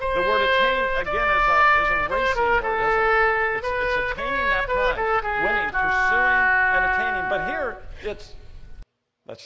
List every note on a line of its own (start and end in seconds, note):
0.00 1.04 C5
1.05 2.09 D5
2.09 2.35 C5
2.35 2.61 A#4
2.63 3.62 A4
3.62 4.14 B4
4.17 4.67 C#5
4.67 4.94 B4
4.96 5.22 A4
5.22 5.72 G#4
5.72 7.81 F#4